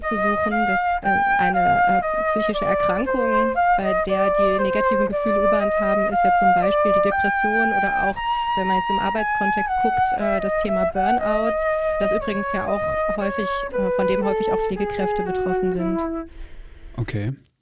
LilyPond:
\new Staff \with { instrumentName = "flute" } { \time 4/4 \tempo 4 = 118 dis''4 f''4 g''4 f''4 | dis''4 d''4 c''4 f''8 dis''8 | d''4 c''4 d''4 dis''4 | f''4 d''4 g''2 |
ais''2 gis''4 fis''4 | e''8 dis''8 e''8 fis''8 dis''2 | cis''4 dis''4 cis''4 b'4 | a'4 gis'4 fis'4 e'4 | }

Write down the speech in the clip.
zu suchen, dass äh, eine äh, psychische Erkrankung, bei der die negativen Gefühle überhand haben, ist ja zum Beispiel die Depression oder auch, wenn man jetzt im Arbeitskontext guckt, äh, das Thema Burnout, das übrigens ja auch häufig, von dem häufig auch Pflegekräfte betroffen sind. Okay.